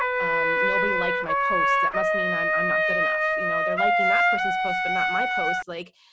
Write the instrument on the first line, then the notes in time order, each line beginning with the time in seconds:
trumpet
0.00 B4
1.27 C#5
1.93 D#5
3.76 F5
4.37 F#5